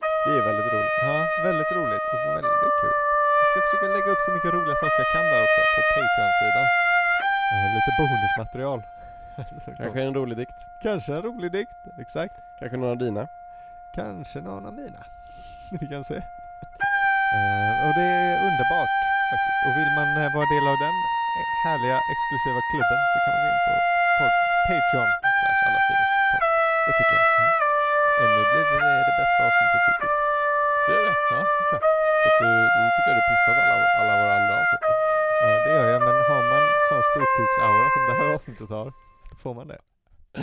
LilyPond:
\new Staff \with { instrumentName = "trumpet" } { \time 4/4 \tempo 4 = 50 dis''2 d''2 | dis''4 f''4 g''4 f''4~ | f''1~ | f''2 g''2~ |
g''4 ais''2 f''4~ | f''4 g''4 e''4 d''4 | f''4 d''4. dis''8 f''4~ | f''4 dis''4 d''4 c''4 | }